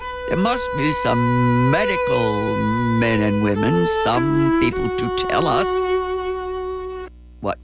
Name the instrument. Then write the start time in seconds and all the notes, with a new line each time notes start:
violin
0.00 B4
3.54 A4
4.15 E4
4.72 F#4